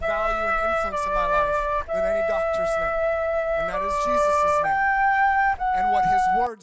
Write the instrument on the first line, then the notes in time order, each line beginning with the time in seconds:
flute
0.01 E5
0.91 D5
1.87 E5
3.72 D5
4.63 G5
5.58 F#5